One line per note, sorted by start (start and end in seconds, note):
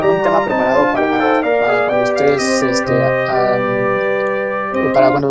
0.00 0.49 G3
0.00 0.23 G4
0.00 0.47 D5
0.00 0.49 A#5
0.23 0.47 F4
0.47 0.74 C4
0.47 0.72 D#4
0.47 0.94 C5
0.47 0.96 A5
0.72 0.97 D4
0.72 0.95 F4
0.95 1.43 D#4
0.95 1.19 G4
0.95 1.20 A#4
0.95 1.42 G5
1.19 1.43 A4
1.19 1.42 C5
1.42 1.89 A#3
1.42 1.67 A#4
1.42 2.37 D5
1.42 1.89 F5
1.67 1.91 G#4
1.89 2.37 B3
1.89 4.96 G4
1.89 2.13 G5
2.15 2.38 F5
2.38 2.86 C4
2.38 2.61 C5
2.38 2.61 D#5
2.61 2.83 B4
2.61 2.85 D5
2.83 3.30 C3
2.83 3.30 C5
2.83 3.33 D#5
3.30 4.72 G3
3.30 4.70 B4
3.30 4.74 D5
4.70 4.95 C4
4.70 5.18 C5
4.70 4.94 D#5
4.94 5.19 D4
4.94 5.19 F4
4.94 5.18 F5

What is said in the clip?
un tema preparado para, para cuando ustedes este, o para cuando